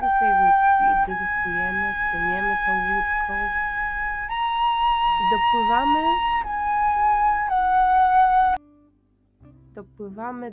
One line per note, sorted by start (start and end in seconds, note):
0.00 1.07 G5
1.07 4.28 G#5
4.28 6.42 A#5
6.43 7.49 G#5
7.49 8.56 F#5